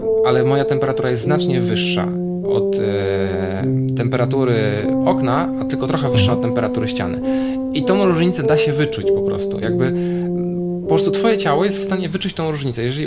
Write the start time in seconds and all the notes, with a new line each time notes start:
0.00 A3
1.24 F3
2.42 G3
3.58 C3
4.81 C4
6.00 B3
7.21 C4
7.81 B3
8.40 A3
9.01 G3
9.63 F3
10.84 G3